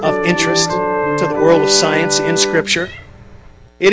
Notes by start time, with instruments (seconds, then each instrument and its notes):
0.00 tuba F#3, trombone D4, horn A4, trumpet D5
0.34 tuba E3, horn G4
0.68 tuba F#3, horn A4, trumpet C5
1.02 tuba D3
1.32 tuba G3, horn G4, trumpet B4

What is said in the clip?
of interest to the world of science in Scripture. It